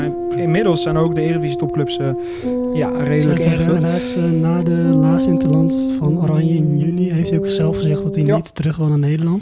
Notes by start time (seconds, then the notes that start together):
0.00 F4
2.43 B3
4.82 C4
6.01 F3
7.22 G3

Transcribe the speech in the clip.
Maar inmiddels zijn ook de Eredivisie topclubs uh, ja, redelijk ingevuld. En hij heeft uh, na de laatste interland van Oranje in juni... heeft hij ook zelf gezegd dat hij ja. niet terug wil naar Nederland.